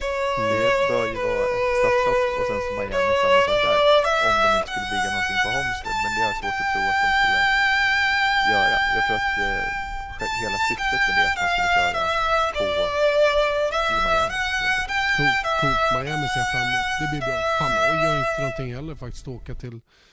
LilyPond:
\new Staff \with { instrumentName = "violin" } { \time 4/4 \tempo 4 = 103 cis''2 b'2~ | b'4 cis''4 d''4 e''4 | fis''2 a''4 g''4~ | g''1~ |
g''4. a''4 g''4 f''8~ | f''8 e''4 d''2 e''8~ | e''8 fis''4 g''4 e''4 fis''8~ | fis''4. e''2~ e''8 | }